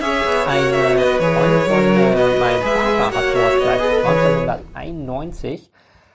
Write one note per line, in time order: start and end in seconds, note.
0.00 0.24 C#4
0.00 0.48 G#4
0.00 0.99 C#5
0.00 0.47 E5
0.24 0.48 B3
0.48 0.95 A#3
0.48 1.19 F#4
0.48 0.72 F#5
0.72 0.95 E5
0.95 1.19 B3
0.95 1.68 B4
0.95 1.19 D#5
1.19 1.66 E3
1.19 1.69 G#4
1.19 2.14 C#5
1.66 2.12 F#3
1.66 2.61 F#4
1.66 2.15 A#4
2.12 2.36 B3
2.12 3.09 B4
2.12 2.63 D#5
2.37 2.60 A#3
2.61 3.09 G#3
2.61 3.08 G#4
2.61 3.11 E5
3.09 3.56 A#3
3.09 3.79 F#4
3.09 3.80 C#5
3.09 3.34 F#5
3.34 3.58 E5
3.58 4.04 B3
3.58 4.05 D#5
3.79 3.90 G#4
3.79 4.51 B4
3.90 4.02 A4
4.04 4.51 E3
4.04 4.52 G#4
4.04 4.52 C#5